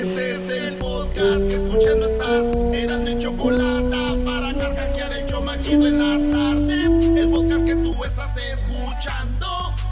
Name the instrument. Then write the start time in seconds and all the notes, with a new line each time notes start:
tuba
0.00 F#3
1.18 G3
1.71 A3
2.25 A#3
3.41 B3
4.51 C#4
5.68 D4
6.80 E4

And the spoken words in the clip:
Este es el podcast que escuchando estás. Eran mi chocolate para carcajear el show más chido en las tardes. El podcast que tú estás escuchando.